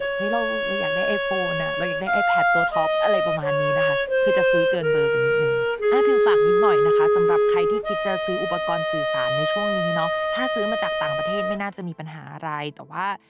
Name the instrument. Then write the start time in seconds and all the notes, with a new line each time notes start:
clarinet
0.00 C#5
2.05 F5
2.71 D#5
3.42 C#5
4.08 C5
4.79 A#4
5.79 G#4
7.82 D#5